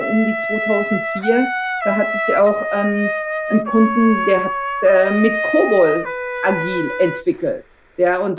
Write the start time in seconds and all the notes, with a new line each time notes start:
0.00 E5
1.22 F#5
1.81 E5
2.45 D#5
3.65 C#5
4.85 D#5
6.04 B4